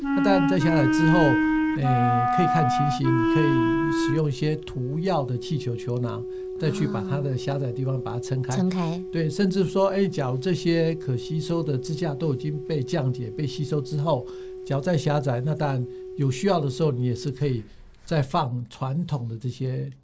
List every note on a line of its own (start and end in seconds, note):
0.00 0.57 C#4
0.57 1.77 D#4
1.81 3.01 B3
3.01 4.20 E4
4.20 17.40 F#4